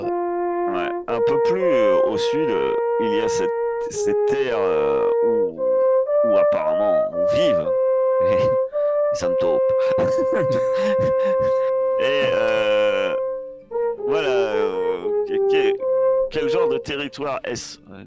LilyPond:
\new Staff \with { instrumentName = "horn" } { \time 4/4 \tempo 4 = 114 f'2 ais'4 c''4 | ais'2.~ ais'8 gis'8~ | gis'8 ais'2 c''4 d''8~ | d''8 dis''4 d''4 c''4.~ |
c''8 d''4 c''2~ c''8~ | c''1~ | c''2 ais'8 gis'8 g'8 a'8 | ais'8 gis'8 g'4 c''4 ais'4 | }